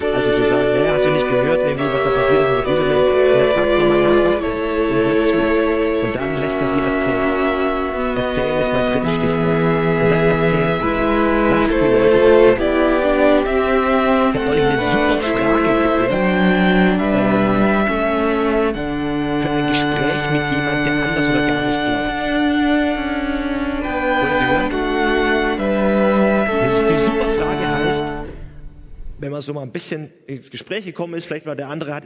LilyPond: <<
  \new Staff \with { instrumentName = "violin" } { \time 4/4 \tempo 4 = 68 d''2 e''4 d''4~ | d''4 cis''2 e''4~ | e''4~ e''16 dis''4 e''4.~ e''16~ | e''4~ e''16 c''4 d''4 e''8.~ |
e''16 fis''4 e''4 g''4 e''8.~ | e''4~ e''16 fis''2~ fis''8.~ | fis''2. g''4 | fis''4 e''2 fis''4 | }
  \new Staff \with { instrumentName = "violin" } { \time 4/4 a'4 b'4 cis''4 b'4~ | b'4 a'2 fis'4~ | fis'2~ fis'16 gis'4.~ gis'16~ | gis'16 b'4 a'4 g'4.~ g'16~ |
g'16 a'8 b'8 c''2 b'8.~ | b'16 a'2.~ a'8.~ | a'2. b'4 | fis'4 b'4 a'2 | }
  \new Staff \with { instrumentName = "viola" } { \time 4/4 fis'2 g'4 fis'4 | f'4 e'2 cis'4~ | cis'4 b2.~ | b16 e'4. f'8 e'8 d'8 c'8.~ |
c'8. d'8 e'4 d'4.~ d'16~ | d'16 cis'4 d'2~ d'8.~ | d'1~ | d'2 cis'4 a4 | }
  \new Staff \with { instrumentName = "cello" } { \time 4/4 d'4 b4 ais4 b8 a8 | gis4 a2 ais4~ | ais4 b4~ b16 e4.~ e16~ | e16 gis4 a4 b4 c'8.~ |
c'16 a2 fis4 g8.~ | g16 a4 d2~ d8.~ | d4 d'4 cis'4 b4 | a4 g4 a4 d4 | }
>>